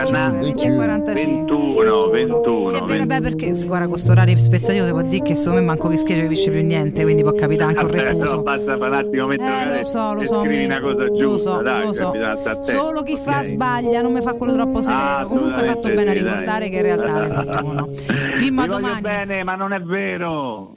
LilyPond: \new Staff \with { instrumentName = "tuba" } { \time 4/4 \tempo 4 = 104 c'4 d'4 dis'4 a4 | ais4 dis4 f4 ais,4 | ais8 c'8 d'8 ais8 dis'4 g4 | gis1~ |
gis8. cis'4 ais4 gis4~ gis16~ | gis8. cis'2~ cis'16 cis4 | ais4 c'4 cis'8 c'8 ais8 gis8 | fis4 gis4 cis2 | }